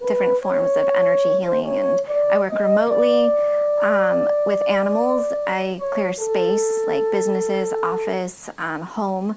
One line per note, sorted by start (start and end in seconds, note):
0.00 0.41 B4
0.42 1.43 C#5
1.43 1.64 C5
1.64 2.06 C#5
2.07 2.48 D5
2.49 2.89 D#5
2.89 5.78 D5
5.78 6.18 C#5
6.18 8.25 A4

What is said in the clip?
different forms of energy healing, and I work remotely um, with animals. I clear space like businesses, office, um, home,